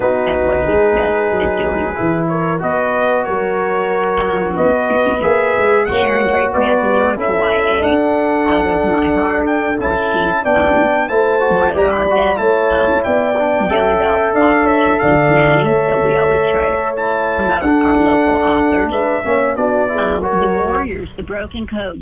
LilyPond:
<<
  \new Staff \with { instrumentName = "trumpet" } { \time 4/4 \tempo 4 = 92 b'2.~ b'8 cis''8 | dis''4 cis''2 dis''4 | e''4 fis''4 d''4 e''4 | fis''2~ fis''8 g''8 a''4 |
g''4 a''4 ais''16 b''8. a''4 | g''2 f''8 e''8 f''4 | e''2 a''4 fis''4~ | fis''4 e''4 d''4 cis''4 | }
  \new Staff \with { instrumentName = "horn" } { \time 4/4 fis'4 gis'2~ gis'8 ais'8 | b'4 ais'2 b'4~ | b'4 cis''4 b'4 a'4~ | a'1 |
d''4 c''4 d''4 cis''4 | d''4 e''4 d''8 cis''8 d''4 | cis''2. a'4~ | a'4 b'8 cis''8 fis'8 gis'8 ais'4 | }
  \new Staff \with { instrumentName = "trombone" } { \time 4/4 dis'2. e'4 | fis'1 | gis'4 fis'2 e'4 | d'2. e'4 |
d'4 e'8 fis'8 g'8 fis'8 e'4~ | e'8 d'8 a'2.~ | a'2 e'4 d'4~ | d'4. cis'8 d'8 e'8 fis'4 | }
  \new Staff \with { instrumentName = "tuba" } { \time 4/4 b4 gis4 fis4 e4 | b4 fis2 b4 | ais8 gis8 ais4 b4 cis'4 | d'2. cis'4 |
b4 a4 g4 a4 | b4 cis'4 d'4 d4 | a2. d'4~ | d'4 gis8 ais8 b4 fis4 | }
>>